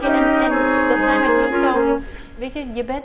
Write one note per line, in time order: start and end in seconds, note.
0.00 0.49 C#4
0.00 1.48 D#4
0.00 0.49 G4
0.00 0.49 D#5
0.49 0.97 C4
0.49 1.97 G#4
0.49 0.98 C#5
0.97 1.22 G#3
0.97 1.49 C5
1.25 1.49 A#3
1.49 1.72 C#4
1.49 1.73 F4
1.49 1.72 A#4
1.72 1.97 A#3
1.72 1.99 C#4
1.72 1.84 C5
1.85 1.97 C#5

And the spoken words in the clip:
je, en, en dat zij mij teruggaf, weet je, je bent